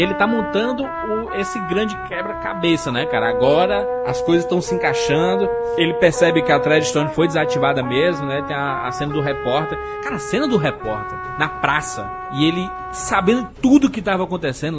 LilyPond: \new Staff \with { instrumentName = "trombone" } { \time 4/4 \tempo 4 = 142 d'2 e'4 fis'4~ | fis'4 e'2 b4~ | b2. ais4~ | ais2~ ais8 b4.~ |
b8 dis'8 cis'8 b4 cis'4.~ | cis'8 f'8 fis'8 gis'2~ gis'8~ | gis'4. fis'2~ fis'8~ | fis'1 | }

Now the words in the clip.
ele tá montando o, esse grande quebra-cabeça, né, cara? Agora as coisas estão se encaixando. Ele percebe que a Treadstone foi desativada mesmo, né? Tem a, a cena do repórter. Cara, a cena do repórter na praça. E ele sabendo tudo que tava acontecendo